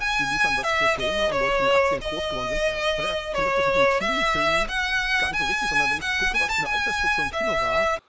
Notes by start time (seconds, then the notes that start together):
0.00 G#5
0.63 E5
0.99 D#5
1.32 C#5
2.01 D#5
3.34 C#5
4.00 E5
4.68 F#5
5.33 G#5
6.01 F#5
6.34 G#5
6.49 A5
6.65 G#5
7.32 E5